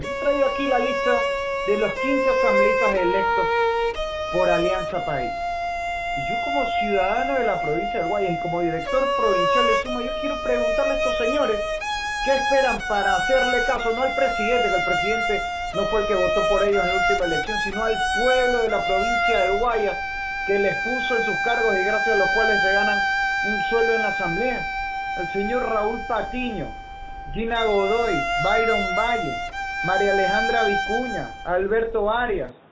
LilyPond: \new Staff \with { instrumentName = "violin" } { \time 4/4 \tempo 4 = 61 cis''2 c''4 ais'4 | dis''4 f''2.~ | f''4 cis''4 dis''2 | gis''4 fis''4 f''2 |
dis''4 f''8 fis''16 gis''16 fis''4 f''4 | g''1~ | g''1 | f''2 g''2 | }